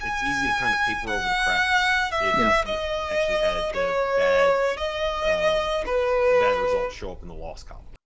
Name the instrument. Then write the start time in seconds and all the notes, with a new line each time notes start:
violin
0.00 G#5
1.06 F#5
2.11 E5
2.65 D#5
3.74 C#5
4.77 D#5
5.85 B4